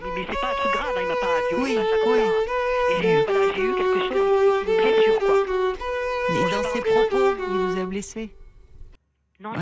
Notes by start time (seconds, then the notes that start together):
0.00 B4
0.31 C#5
0.84 B4
1.67 A4
2.47 B4
3.01 A4
3.27 G4
3.57 F#4
4.12 G4
4.66 A4
5.20 G4
5.47 F#4
5.80 B4
6.84 A4
7.10 G4
7.38 F#4